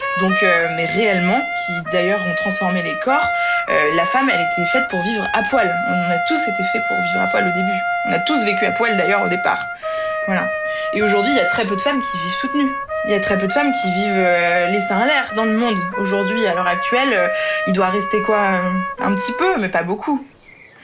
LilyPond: \new Staff \with { instrumentName = "trumpet" } { \time 4/4 \tempo 4 = 98 cis''8 dis''8 f''2 dis''4~ | dis''4 f''4 cis''4 f''4 | gis''4 f''2.~ | f''1 |
dis''2 f''4 cis''4~ | cis''4 dis''4 f''2~ | f''4 dis''8 cis''8 b'4 cis''4 | dis''4 cis''2 b'4 | }